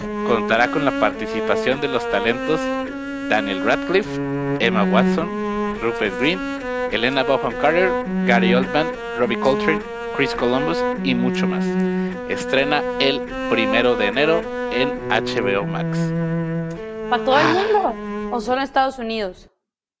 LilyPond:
\new Staff \with { instrumentName = "cello" } { \time 4/4 \tempo 4 = 104 gis4 cis'4 a4 ais4 | c'4 cis'2 cis4 | fis4 gis4 ais8 b8 cis'8 b8 | ais4 b4 fis4 b8 ais8 |
gis4 ais4 b4 fis4~ | fis4 b2 c'4 | b8 a8 b4 b,4 e4~ | e4 a2 gis4 | }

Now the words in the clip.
contará con la participación de los talentos Daniel Radcliffe, Emma Watson, Rupert Grint, Elena Bonham Carter, Gary Oldman, Robbie Coltrane, Chris Columbus y mucho más. Estrena el primero de enero en HBO Max. ¿Para todo el ah. mundo? ¿O solo en Estados Unidos?